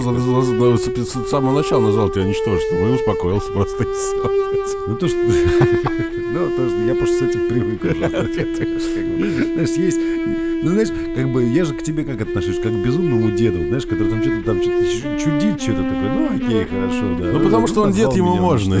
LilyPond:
\new Staff \with { instrumentName = "viola" } { \time 4/4 \tempo 4 = 108 fis'2 g'2 | a'2 g'2~ | g'4 f'4. e'8 f'4~ | f'2 e'2~ |
e'1~ | e'2 f'2~ | f'4 e'4 f'4 d'4 | c'4. b16 a16 b4 e'4 | }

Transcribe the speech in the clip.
назвал- с, самого начала назвал тебя ничтожеством и успокоился просто и все. Ну, то, что... Ну, то, что я просто с этим привык уже. Знаешь, есть... Ну, знаешь, как бы я же к тебе как отношусь? Как к безумному деду, знаешь, который там что-то там что-то чудит, что-то такое. Ну, окей, хорошо, да. Ну, потому да, что он дед, ему меня, можно ну,